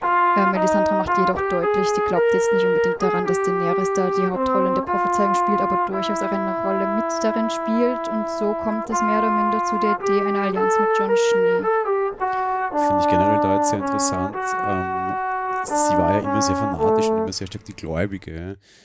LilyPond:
\new Staff \with { instrumentName = "trombone" } { \time 4/4 \tempo 4 = 111 f'4 dis'4 f'8 g'8 gis'4 | ais'4. gis'8 g'2 | c'4 f'2 e'4~ | e'1~ |
e'8 f'2 g'4 a'8~ | a'8 ais'4 a'8 g'8 fis'4 d'8~ | d'4. cis'4 fis'4.~ | fis'4 d'4 cis'4 a4 | }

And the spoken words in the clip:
Äh, Melisandre macht jedoch deutlich, sie glaubt jetzt nicht unbedingt daran, dass Daenerys da die Hauptrolle in der Prophezeiung spielt, aber durchaus auch eine Rolle mit darin spielt. Und so kommt es mehr oder minder zu der Idee einer Allianz mit John Schnee. Finde ich generell da jetzt sehr interessant. Ähm, sie war ja immer sehr fanatisch und immer sehr stark die Gläubige.